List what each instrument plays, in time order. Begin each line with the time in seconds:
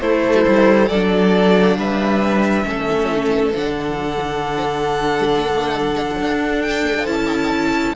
0.00 cello A3, violin E4 C5, viola A4
0.47 cello G3
0.88 cello F#3, viola D4, violin A4 D5
1.76 cello G3, violin B4 E5
2.63 cello A3, viola C#4, violin A4
3.55 cello D3, viola D4, violin F#5
6.19 cello D4
6.62 violin G5
7.06 cello C#4, viola E4, violin A5